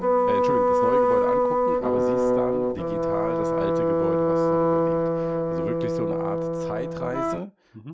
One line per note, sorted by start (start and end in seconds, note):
0.00 1.80 B3
1.80 2.72 B2
2.77 7.12 E3
7.12 7.35 E4